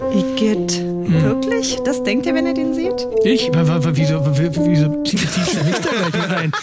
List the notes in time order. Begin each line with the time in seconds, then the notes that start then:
0.00 C4
0.53 F3
1.13 C4
1.70 B3
2.25 C4
2.83 B3
3.11 A3
3.39 B3
3.97 C#4
4.55 D4